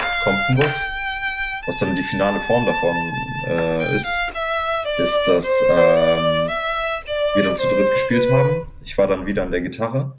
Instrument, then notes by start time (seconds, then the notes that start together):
violin
0.00 F5
0.56 G5
1.62 A5
3.79 G5
4.03 F5
4.34 E5
4.85 D5
5.43 C5
5.96 D5
6.48 E5
7.07 D5
7.57 C5
8.10 B4